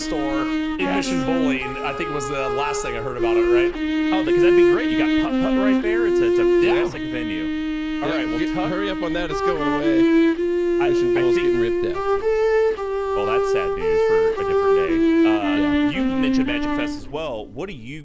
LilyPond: \new Staff \with { instrumentName = "viola" } { \time 4/4 \tempo 4 = 113 dis'4. cis'8 c'4 gis'4~ | gis'2 f'4 dis'4 | f'4 dis'4 c'4 f'4~ | f'4 dis'2.~ |
dis'4. g'8 d'8 e'4 f'8~ | f'2~ f'8 g'8 a'4 | g'2 a'4 g'4 | e'4 d'4 c'4 d'4 | }